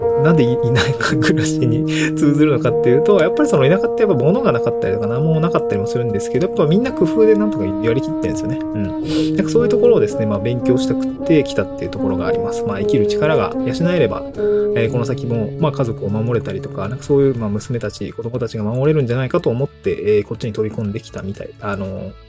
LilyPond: \new Staff \with { instrumentName = "tuba" } { \time 4/4 \tempo 4 = 113 ais2 dis2~ | dis4 ais2.~ | ais1~ | ais4 dis'2.~ |
dis'4 dis4 gis4 cis'4 | c'4 cis'4. c'8 ais4 | gis4 ais8 c'8 cis'4 gis4 | cis1 | }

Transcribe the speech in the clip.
なんで田舎暮らしに通ずるのかっていうと、やっぱりその田舎ってやっぱ物がなかったりとか何もなかったりもするんですけど、やっぱみんな工夫でなんとかやりきってるんですよね。うん。なんかそういうところをですね、まあ勉強したくてきたっていうところがあります。まあ生きる力が養えれば、えー、この先も、まあ家族を守れたりとか、なんかそういう、まあ娘たち、子供たちが守れるんじゃないかと思って、えー、こっちに飛び込んできたみたい、あの、